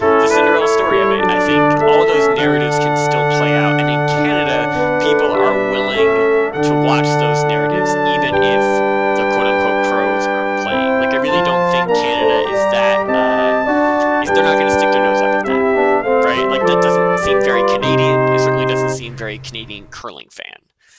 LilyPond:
<<
  \new Staff \with { instrumentName = "trumpet" } { \time 4/4 \tempo 4 = 101 a'8 b'8 cis''4 d''4 e''4 | fis''1~ | fis''4 e''2 fis''4~ | fis''4 a''4 g''2~ |
g''2. a''4 | ais''2 a''2 | g''2 e''4 f''8 e''8 | d''2 c''2 | }
  \new Staff \with { instrumentName = "horn" } { \time 4/4 e'4 a'2.~ | a'1 | b'2 a'2~ | a'2 b'2~ |
b'2 c''2 | ais'8 c''8 d''4 dis''4 d''4 | b'2 g'4 c''4~ | c''4 b'4 g'2 | }
  \new Staff \with { instrumentName = "trombone" } { \time 4/4 cis'8 d'8 e'4 d'4. cis'8 | d'1~ | d'2 cis'4 d'4~ | d'1~ |
d'2 e'4 f'4 | d'4 g'2 fis'4 | d'2 e'8 d'8 c'4 | a'4 g'8 f'8 dis'2 | }
  \new Staff \with { instrumentName = "tuba" } { \time 4/4 a4. g8 fis8 d8 a4 | d2. d'8 cis'8 | b8 a8 g4 a4 d4~ | d4 fis4 g2~ |
g2 c'4 f4 | ais8 a8 g4 c'4 d'4 | g2 c'8 b8 a8 g8 | f4 g4 c2 | }
>>